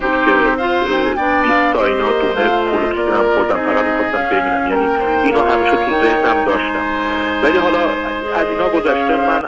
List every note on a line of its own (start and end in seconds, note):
0.00 1.18 C4
0.00 0.59 D#4
0.00 0.57 G4
0.00 0.57 C5
0.57 0.85 F4
0.57 1.15 C5
0.57 0.87 F5
0.85 1.14 D#4
0.91 1.03 G5
1.03 1.15 G#5
1.15 1.76 B3
1.15 1.77 D4
1.15 1.75 D5
1.15 1.44 G5
1.47 1.77 F5
1.77 2.05 C4
1.77 2.36 G4
1.77 2.95 C5
1.77 2.35 D#5
2.05 2.34 A#3
2.34 2.93 A3
2.34 3.53 F4
2.34 2.64 F5
2.65 2.95 D#5
2.95 3.50 A#3
2.95 3.53 A#4
2.95 3.53 D5
3.50 4.09 C4
3.50 4.12 D#4
3.50 4.71 G#4
3.50 4.12 D#5
4.12 5.00 C#4
4.12 4.69 C#4
4.12 4.71 F5
4.69 5.87 A#3
4.69 4.99 A#4
4.69 5.30 G5
4.99 5.30 D#4
4.99 5.28 C5
5.30 5.88 F4
5.30 6.47 C#5
5.30 5.89 F5
5.87 6.46 D#3
5.87 8.22 D#4
5.87 6.47 G5
6.47 8.82 G#3
6.47 8.83 C5
6.47 8.24 G#5
8.22 9.39 G#4
8.22 8.83 D#5
8.83 9.41 C#4
8.83 9.11 C#5
8.83 9.41 F5
9.11 9.40 C5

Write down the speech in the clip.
بود که 20 تا اینا دونه فلوکسین هم خوردم. فقط می‌خواستم بمیرم یعنی اینو همیشه تو ذهنم داشتم. ولی حالا از اینا گذشته من